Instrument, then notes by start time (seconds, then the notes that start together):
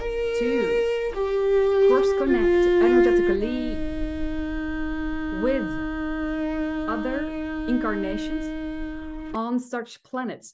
viola
0.00 A#4
1.14 G4
2.26 F4
3.39 D#4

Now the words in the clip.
to cross connect energetically with other incarnations on such planets.